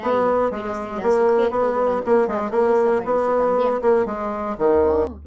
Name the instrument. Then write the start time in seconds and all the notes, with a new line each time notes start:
bassoon
0.02 B3
0.50 G#3
1.02 A#3
1.50 B3
2.05 A#3
2.27 G#3
2.50 A#3
3.04 B3
3.81 A#3
4.05 G#3
4.58 D#3